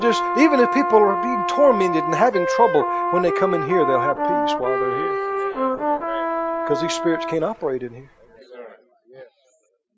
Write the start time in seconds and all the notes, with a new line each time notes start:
0.00 F4
2.32 C5
2.79 F4
3.25 G4
3.69 F4
4.16 D4
4.63 G4
5.54 C4
5.78 D4
6.00 E4